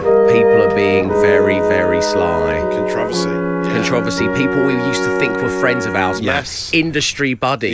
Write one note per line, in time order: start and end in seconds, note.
0.00 1.03 G3
0.00 1.04 A#3
0.00 1.05 A#4
0.00 1.08 D#5
1.04 2.58 G#3
1.04 3.11 D#4
1.04 4.15 G#4
1.04 4.16 B4
2.58 3.10 F#3
3.10 4.13 F3
3.10 6.23 C#4
4.15 6.25 F#3
4.15 6.22 F#4
4.15 6.23 A#4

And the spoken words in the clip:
people are being very, very sly. Controversy. Yeah. Controversy. People we used to think were friends of ours, Yes. Matt. Industry buddies.